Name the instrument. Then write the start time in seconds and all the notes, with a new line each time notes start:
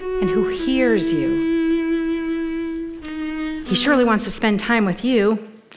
viola
0.00 F#4
0.58 E4
3.02 D#4
3.66 B3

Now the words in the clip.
and who hears you? He surely wants to spend time with you.